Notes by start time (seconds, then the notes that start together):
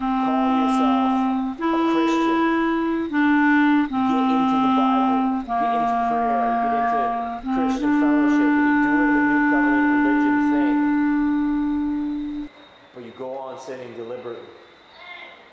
0.00 C4
1.58 E4
3.10 D4
3.89 C4
5.45 A#3
7.42 C4
7.78 D4